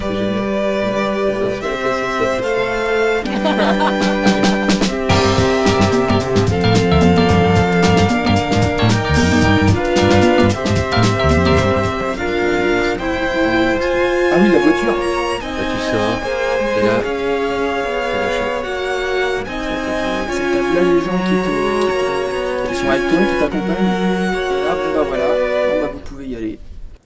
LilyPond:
<<
  \new Staff \with { instrumentName = "violin" } { \time 4/4 \tempo 4 = 74 d''2 e''4 f''4 | g''2 e''2 | f''2. g''4 | f''4 e''2 f''4 |
g''4 gis''4. ais''8 gis''4~ | gis''4 f''2 fis''4 | gis''2 ais''2 | gis''4 fis''2 d''4 | }
  \new Staff \with { instrumentName = "violin" } { \time 4/4 b'2 c''2 | b'2 g'2 | a'2 ais'2 | b'4 c''2 ais'4 |
c''2 cis''4 dis''4 | c''4 cis''2. | dis''4 cis''2.~ | cis''8 b'8 ais'4 cis''4 b'4 | }
  \new Staff \with { instrumentName = "viola" } { \time 4/4 g'2. a'4 | d'2 c'2~ | c'2 d'4 dis'4 | f'4 g'2 f'4 |
e'4 f'2 dis'4 | gis'2. fis'4 | dis'4 f'4 fis'2 | f'4 fis'2. | }
  \new Staff \with { instrumentName = "cello" } { \time 4/4 g2 c'4 a4 | g2 c'4 c4 | f2 ais4 dis'4 | d'4 c'2 d'4 |
e'4 f'4 ais4 c'4 | ais8 gis8 cis'4 b4 ais4 | c'4 cis'4 fis8 gis8 ais8 b8 | cis'4 fis4 ais4 b4 | }
>>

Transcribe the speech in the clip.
C'est génial. Ouais, c'est T'as ça. réussi à la placer, Ça celle-là. fait ça. aussi. Ah oui, la voiture Bah, tu sors, et là, t'es lâché, quoi. Mm. C'est à toi de jouer. C'est que t'as là les gens qui, étaient, qui, te, qui, qui sont tu- avec toi, qui t'accompagnent. Et là, bon bah voilà, bon bah vous pouvez y aller.